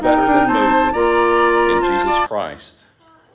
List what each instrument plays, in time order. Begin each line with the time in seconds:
0.00 bassoon D#4, clarinet D#4, oboe A#4, flute G5
0.26 bassoon D4
0.47 bassoon C4, oboe C5, flute A5
0.92 bassoon A#3, clarinet F4, oboe D5, flute A#5
1.81 bassoon F4, oboe C5, flute A5
2.06 oboe D5